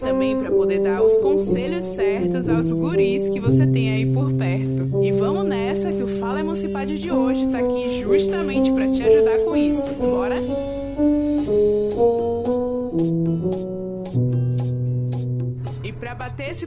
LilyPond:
\new Staff \with { instrumentName = "tuba" } { \time 4/4 \tempo 4 = 123 c'4 g4 a8 g8 fis4 | g8 f8 e4 g4 c4~ | c2 g2~ | g2~ g8 c'4 b8~ |
b8 g4 c'4 a4 d'8 | cis'8 b4 cis'4 d'4 gis8~ | gis8 ais4 b4 e4 fis8~ | fis4 b,2. | }